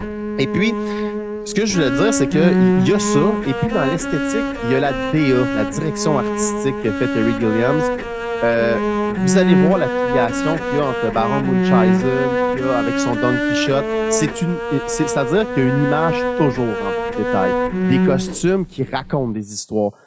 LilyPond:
\new Staff \with { instrumentName = "cello" } { \time 4/4 \tempo 4 = 105 gis2. cis'4 | fis4 gis4 ais8 c'8 cis'4 | ais8 c'8 cis'4 gis2 | cis'4 b4 ais4 gis4 |
fis4 b4 cis'8 b8 ais8 gis8 | fis4 b4 cis'4 d'4 | a4 ais2 b4~ | b4 ais4 b4 fis4 | }